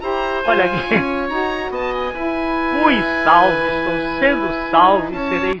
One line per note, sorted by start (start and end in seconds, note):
0.00 0.44 E4
0.00 0.43 G4
0.00 0.87 C5
0.00 0.43 A#5
0.43 0.87 F4
0.43 1.29 F4
0.43 1.28 G#5
0.87 1.29 C#4
0.87 1.71 C#5
1.29 1.70 D#4
1.29 2.13 F#4
1.29 1.72 A#5
1.70 2.12 B3
1.70 2.13 D#5
1.70 1.94 A5
1.94 5.12 G#5
2.13 3.38 E4
2.13 5.53 E4
2.13 5.11 B4
3.38 4.23 E3
4.28 4.70 E4
4.70 5.11 D#4
5.11 5.53 C#4
5.11 5.53 C#5
5.11 5.53 A5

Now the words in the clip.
Olha aqui. Fui salvo, estou sendo salvo e serei